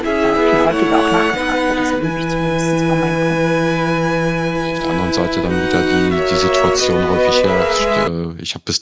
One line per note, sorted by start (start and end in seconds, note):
0.00 0.35 C#4
0.00 1.32 E4
0.00 0.70 G#4
0.00 0.69 E5
0.35 0.68 B3
0.68 1.33 A3
0.68 1.36 C#5
0.68 2.01 F#5
1.33 1.99 B3
1.33 2.00 D#4
1.33 6.14 B4
2.01 4.79 E3
2.01 5.47 E4
2.01 5.49 G#5
4.79 5.45 E4
5.46 6.12 D#4
5.46 7.43 F#4
5.46 6.10 F#5
6.10 6.79 A#3
6.10 6.80 C#5
6.10 6.76 E5
6.78 7.44 B3
6.78 8.08 B4
6.78 7.44 D#5
7.43 7.77 A#3
7.43 8.08 G#4
7.43 8.08 E5
7.78 8.08 G#3